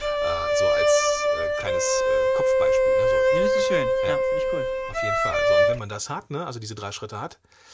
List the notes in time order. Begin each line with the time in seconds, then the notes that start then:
0.00 D5
1.65 C5
4.93 E5
5.33 D5